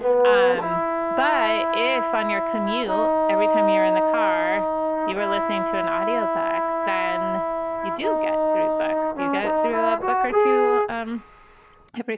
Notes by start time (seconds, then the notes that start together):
0.00 B3
0.61 E4
2.86 D#4
5.15 E4
8.01 D#4
9.15 C#4
9.45 D#4
9.71 E4
10.01 F#4
10.32 G#4